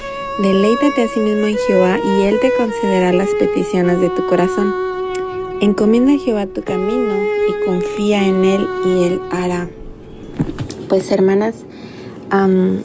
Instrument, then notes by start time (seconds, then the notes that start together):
violin
0.00 C#5
1.53 B4
1.90 A#4
2.30 B4
2.67 A#4
3.08 G#4
3.81 F#4
6.65 G#4
8.15 F#4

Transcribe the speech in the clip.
Deleítate a sí mismo en Jehová y Él te concederá las peticiones de tu corazón. Encomienda a Jehová tu camino y confía en Él y Él hará. Pues hermanas,